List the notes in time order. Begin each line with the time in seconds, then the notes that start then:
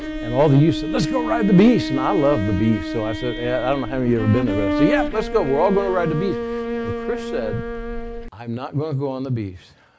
0.00 D#4
4.17 C4
4.46 D4
5.12 A#3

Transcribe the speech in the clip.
and all the youth said, "Let's go ride the beast." And I love the beast, so I said, "I don't know how many of you ever been there, but I said, "Yep, let's go. We're all going to ride the beast." And Chris said, "I'm not going to go on the beast.